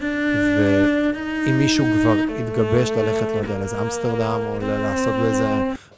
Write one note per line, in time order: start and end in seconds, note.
0.00 1.14 D4
1.14 2.28 D#4
2.28 3.43 A3
3.45 4.60 A#3
4.60 5.76 C4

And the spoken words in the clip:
ואם מישהו כבר התגבש ללכת, לא יודע, לאיזה אמסטרדם, או לעשות באיזה